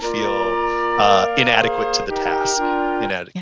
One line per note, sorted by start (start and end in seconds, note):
0.00 2.07 A#3
0.00 1.04 F4
0.00 1.56 D5
0.00 1.02 A#5
1.02 1.55 A#4
1.02 2.05 F5
1.56 2.07 G#4
1.56 2.08 C5
2.07 2.57 D#4
2.07 2.58 G4
2.07 3.11 A#4
2.07 3.11 G5
2.57 3.09 D4
2.57 3.09 F4